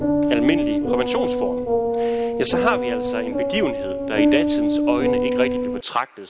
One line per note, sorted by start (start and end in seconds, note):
0.00 0.83 D4
0.84 1.66 B3
1.66 2.49 A#3
2.50 3.31 B3
3.31 4.14 C#4
4.16 4.99 D4
5.00 5.81 B3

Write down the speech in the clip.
almindelig præventionsform. Ja, så har vi altså en begivenhed, der i datidens øjne ikke rigtig blev betragtet